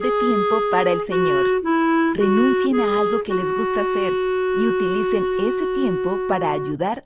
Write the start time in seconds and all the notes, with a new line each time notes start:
0.00 G#4
1.08 F#4
1.61 E4
2.16 F#4
2.69 G#4
3.27 F#4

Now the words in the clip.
de tiempo para el Señor. Renuncien a algo que les gusta hacer y utilicen ese tiempo para ayudar